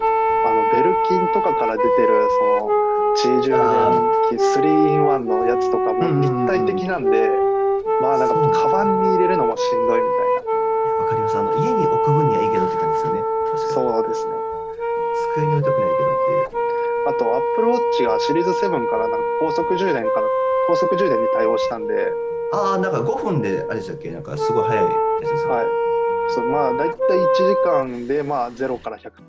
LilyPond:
\new Staff \with { instrumentName = "saxophone" } { \time 4/4 \tempo 4 = 69 a'2 b'4 gis'4 | a'4 g'4 fis'2 | g'4 a'2 b'4 | a'1~ |
a'4 ais'4 c''4 ais'4~ | ais'2. c''4~ | c''4 ais'2. | a'4 ais'2 c''4 | }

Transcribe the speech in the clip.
あのベルキンとかから出てるその 地充電器 3in1 のやつとかも立体的なんで、まあなんかそうなんだカバンに入れるのもしんどいみたいな。わかります。あの家に置く分にはいいけどって感じですよね。確かに。そうですね。机に置いとくないけどっていう。あと Apple Watch がシリーズ7からなんか高速充電から高速充電に対応したんで、ああ、なんか5分であれでしたっけ？なんかすごい早いやつですよね。はい。そうまあ大体1時間でまあ0から100%